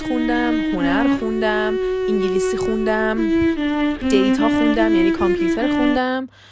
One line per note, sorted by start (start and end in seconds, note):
0.00 0.78 D#4
0.78 1.18 C#4
1.19 3.17 F#4
3.17 3.56 E4
3.56 3.96 D4
4.01 4.37 C4
4.37 4.76 D4
4.76 5.16 E4
5.18 5.38 F4
5.38 5.58 E4
5.60 5.97 D4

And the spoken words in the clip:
خوندم هنر خوندم انگلیسی خوندم data خوندم یعنی کامپیوتر خوندم